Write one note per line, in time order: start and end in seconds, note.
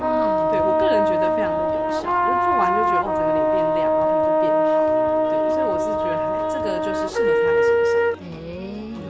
0.00 2.03 D#4
2.04 3.05 F4
3.05 7.12 D#4
7.14 8.14 A#4